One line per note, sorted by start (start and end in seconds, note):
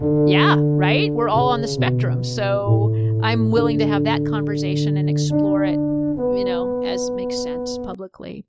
0.00 1.32 D3
1.34 1.77 C#3
1.77 2.66 B2
2.66 3.54 A2
3.55 5.29 D3
5.29 6.17 D4
6.17 7.93 B3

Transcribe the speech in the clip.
yeah, right? We're all on the spectrum. So I'm willing to have that conversation and explore it, you know, as makes sense publicly.